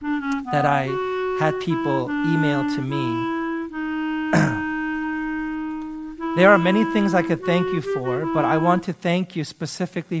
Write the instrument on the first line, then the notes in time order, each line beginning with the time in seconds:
clarinet
0.01 D4
0.20 C#4
0.44 B3
0.84 F#4
1.66 E4
2.04 D4
2.87 E4
3.69 D#4
6.17 E4
7.39 F#4
7.83 G4
8.02 F#4
8.20 E4